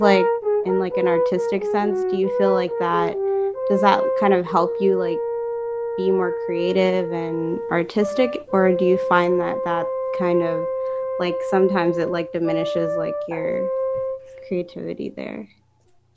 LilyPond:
\new Staff \with { instrumentName = "horn" } { \time 4/4 \tempo 4 = 135 ais'4 gis'8 ais'8 b'4 ais'8 gis'8 | fis'4 b'4 ais'8 gis'8 g'4 | c''2 ais'2~ | ais'1~ |
ais'2 d''4 c''4~ | c''1~ | c''1 | d''2 c''2 | }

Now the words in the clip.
like in like an artistic sense, do you feel like that does that kind of help you like be more creative and artistic or do you find that that kind of like sometimes it like diminishes like your creativity there?